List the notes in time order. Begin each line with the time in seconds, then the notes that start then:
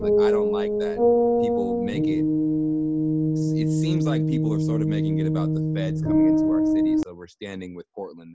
0.00 G#3
0.96 A#3
1.93 D#3
6.04 D#4